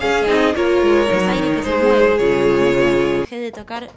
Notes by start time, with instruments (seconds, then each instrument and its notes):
0.00 viola C#4, cello C#4, violin G#4 F5
0.26 cello C4, viola D#4, violin D#5
0.54 cello A#3, viola F4, violin A#4 C#5
0.82 cello G#3
1.05 cello F#3, viola D#4
1.36 cello D#3
1.63 cello G#3, violin G#4 C5
2.18 cello C#3, viola F4, violin C#5